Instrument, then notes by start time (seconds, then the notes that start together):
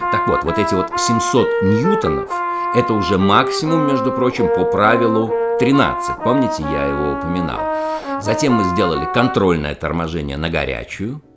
trombone
0.00 F4
0.46 E4
0.91 F4
1.37 A#4
1.83 A4
2.03 G4
2.29 F4
3.19 G4
3.64 C4
4.38 A#3
4.80 C4
5.26 A#3
5.71 F4
6.20 D#4
6.61 C#4
7.56 D#4
8.03 C#4
8.24 D#4
8.49 F4
8.93 F#4